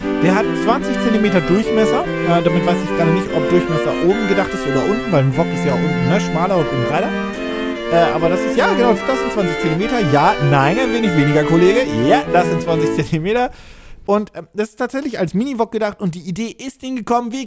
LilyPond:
<<
  \new Staff \with { instrumentName = "violin" } { \time 4/4 \tempo 4 = 147 g'2 d''4 e''4 | d''4 c''2 b'4 | c''4 d''8 dis''8 f''4 e''4~ | e''4 f''2. |
d''4 dis''2 d''4 | c''4 d''4 e''4 f''4 | g''2 a''8 g''8 f''4 | e''4 d''4 b'4 a'4 | }
  \new Staff \with { instrumentName = "violin" } { \time 4/4 d'4 e'4 g'2 | fis'4 g'4 a'4 g'4 | f'2 g'2~ | g'4 a'2. |
f'4 g'4 f'2~ | f'4 ais'8 a'8 ais'4 a'4 | d''2 a'2~ | a'2 gis'4 e'4 | }
  \new Staff \with { instrumentName = "viola" } { \time 4/4 b4 c'4 b4 c'8 b8 | a4 e'4 d'2 | c'4 ais8 c'8 d'4 c'4~ | c'1 |
ais2 c'4 ais4 | c'4 g'8 f'8 g'4 f'8 e'8 | d'4 g'8 f'8 e'4 d'4~ | d'8 cis'8 d'4 b4 cis'4 | }
  \new Staff \with { instrumentName = "cello" } { \time 4/4 g8 fis8 e8 fis8 g4 c4 | d4 e4 fis4 g4 | a4 ais4 b4 c'4 | c4 f2. |
ais8 gis8 g4 a4 ais4 | a4 g4 ais8 c'8 d'8 c'8 | ais8 a8 b4 cis'4 d'4 | a4 d4 e4 a,4 | }
>>